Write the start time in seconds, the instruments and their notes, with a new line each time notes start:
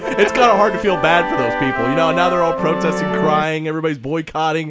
0.00 cello A3, trombone E4, oboe A4, clarinet C5
0.83 cello B3, trombone D4, oboe G4, clarinet D5
1.71 cello C4, trombone C4, clarinet E5
2.56 cello F#3, oboe A4, clarinet D5
3.02 trombone A3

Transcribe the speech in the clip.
It's kind of hard to feel bad for those people, you know. Now they're all protesting, crying, everybody's boycotting.